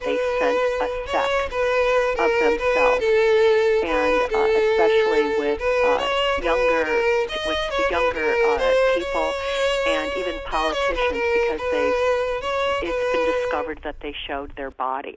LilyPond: \new Staff \with { instrumentName = "violin" } { \time 4/4 \tempo 4 = 140 b'2~ b'8 cis''4 b'8~ | b'4 ais'4 b'4 a'4~ | a'4 b'4 a'2~ | a'4 b'4 cis''4 b'4 |
ais'4 dis''4 cis''8 b'8 ais'4 | c''4 cis''2.~ | cis''8 dis''8 cis''8 b'8 ais'4 b'4~ | b'4 cis''4 b'2 | }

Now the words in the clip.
they sent a sext of themselves. And uh, especially with uh, younger with younger uh, people and even politicians because they've it's been discovered that they showed their body